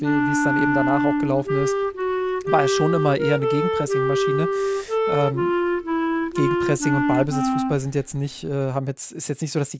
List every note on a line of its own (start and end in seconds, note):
0.00 1.44 D4
1.44 1.92 G4
1.94 2.42 F#4
2.43 3.16 G4
3.16 3.39 A#4
3.39 3.87 A4
3.87 4.83 G4
4.87 5.33 A4
5.33 5.82 F4
5.83 6.31 E4
6.32 6.77 F4
6.77 7.26 D4
7.26 7.75 C4